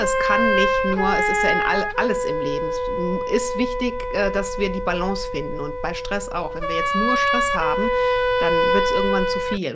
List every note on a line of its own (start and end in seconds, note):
0.00 0.96 C5
0.96 1.94 G#4
1.94 6.60 B4
6.60 7.59 C#5
7.60 9.56 B4